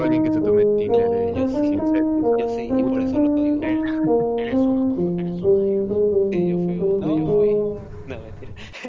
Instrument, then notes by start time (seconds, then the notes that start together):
tuba
0.00 D#4
0.41 G#3
0.88 A#3
1.35 C4
1.53 D4
1.77 D#4
2.22 A#3
2.69 C4
3.13 D4
3.62 D#4
4.06 A#3
4.51 C4
4.96 F3
5.42 G3
5.89 G#3
6.11 G3
6.33 F3
6.79 G3
7.01 D#3
7.26 G#3